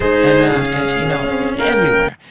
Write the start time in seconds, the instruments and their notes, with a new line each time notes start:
0.00 tuba G#3, cello D#4, trumpet G#4, violin C5
0.49 tuba C#3, cello C#4, violin F5
1.06 tuba C#4
1.30 tuba C4
1.57 tuba A#3, trumpet A#4, violin G5